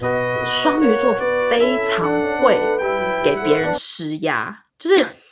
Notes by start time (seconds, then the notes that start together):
0.00 B2 F#4 B4 D#5
0.40 B3
0.79 A#3 C#5
1.19 B3 B4 D5
1.59 C#4 E4 A4 E5
2.00 D4 F#5
2.22 C#4
2.37 B3 B4
2.60 A3
2.78 G3 E4 G5
2.99 F#3
3.21 G3
3.36 A3 C5 F#5
3.62 B3 D4 D5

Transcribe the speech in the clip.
双鱼座非常会给别人施压，就是